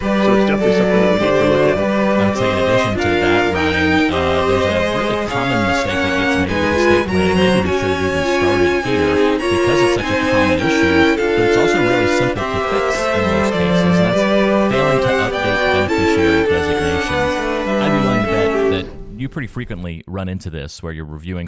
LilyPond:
<<
  \new Staff \with { instrumentName = "violin" } { \time 4/4 \tempo 4 = 102 d''1 | dis''4 f''4 g''4 dis''4~ | dis''4 f''4 fis''4 gis''4 | ais''4 gis''2. |
ais''4 gis''4 g''4 f''4~ | f''4 e''2 d''4~ | d''4 e''8 fis''8 g''4 a''8 g''8 | fis''2 e''2 | }
  \new Staff \with { instrumentName = "violin" } { \time 4/4 b'4 a'8 b'8 c''4 b'4 | c''4 ais'2 c''4~ | c''4 cis''2 b'4 | ais'8 c''8 cis''2 gis'4 |
cis''4 c''4 ais'4 a'4 | b'4 c''2. | b'4 c''4 d''4 a'4~ | a'4 b'2 a'8 g'8 | }
  \new Staff \with { instrumentName = "viola" } { \time 4/4 g'4 a'4 g'8 fis'8 g'4~ | g'4 f'4 dis'4 g'4 | gis'2 cis'4 dis'8 f'8 | fis'2 f'4 dis'4 |
f'4 dis'4 e'4 f'4~ | f'4 g'4 a'2 | g'2~ g'8 fis'8 e'4 | d'2. cis'4 | }
  \new Staff \with { instrumentName = "cello" } { \time 4/4 g4 fis4 d4 g4 | c'4 d'4 dis'4 c'4 | gis4 cis'4 ais4 gis4 | fis4 cis'2 c'4 |
ais4 c'4 cis'4 d'4~ | d'4 c'8 ais8 a8 g8 f4 | g4 c'4 b4 cis'4 | d'8 cis'8 b8 a8 g4 a4 | }
>>